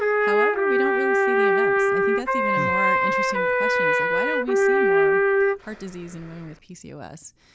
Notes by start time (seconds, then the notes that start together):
0.00 G#4
0.57 G4
2.26 C5
3.33 B4
4.47 G4